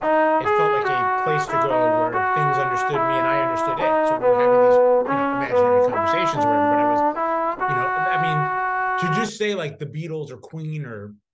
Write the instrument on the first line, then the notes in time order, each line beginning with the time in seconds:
trombone
0.02 D#4
0.44 G#4
0.84 F#4
1.48 E4
1.69 D#4
2.13 F#4
2.94 E4
3.80 D#4
4.20 B3
5.06 C#4
5.49 B3
5.93 E4
6.35 D4
7.15 E4
7.59 F#4